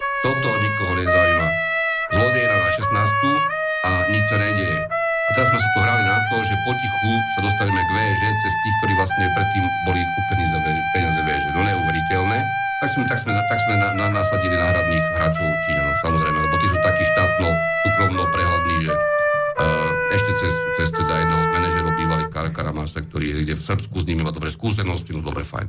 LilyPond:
\new Staff \with { instrumentName = "trumpet" } { \time 4/4 \tempo 4 = 86 cis''4. dis''8 e''4 dis''4 | cis''4 dis''2 e''4 | fis''4 g''2 a''4~ | a''4 g''2.~ |
g''2. f''4 | e''16 dis''4.~ dis''16 e''4 cis''4 | dis''4 e''4 cis''4 d''4 | b'2 a'2 | }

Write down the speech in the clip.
Toto nikoho nezaujíma. Zlodej na 16. a nič sa nedieje a teraz sme sa tu hrali na to, že potichu sa dostaneme k VŽ cez tých, ktorí vlastne predtým boli kúpení za peniaze VŽ. No neuveriteľné. Tak sme, tak sme, tak sme na, na, nasadili náhradných hráčov Číňanov, samozrejme, lebo tí sú takí štátno, súkromno prehľadní, že uh, ešte cez, cez teda jedného z manažerov bývalý Kar Karamása, ktorý je v Srbsku, s nimi má dobré skúsenosti, no dobre, fajn.